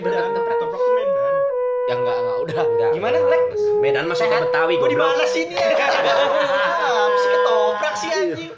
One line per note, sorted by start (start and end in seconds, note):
0.01 0.76 A#4
0.76 0.99 B4
0.99 1.49 C#5
1.49 2.49 B4
2.50 3.00 A#4
3.02 3.50 B4
3.50 4.00 G#4
4.01 5.51 B4
5.51 6.76 C#5
6.77 7.77 B4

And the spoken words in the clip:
berangkat toprak. toprak tuh Medan ya enggak enggak udah Enggak. gimana lek. Medan masuk ke Betawi Gua di mana sih ini? Ah, Apa sih ketoprak sih anjing?